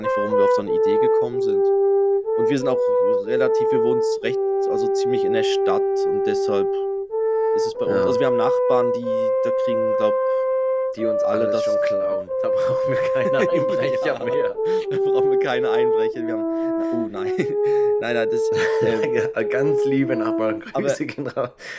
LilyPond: \new Staff \with { instrumentName = "horn" } { \time 4/4 \tempo 4 = 93 c''8 b'8 a'4 g'4. a'8 | b'4 a'4. g'4.~ | g'2. a'4 | b'2 c''2~ |
c''4 d''2 c''4~ | c''2 b'8 a'8 g'4 | a'4 e'4. fis'8 gis'4 | a'2 gis'4 e'4 | }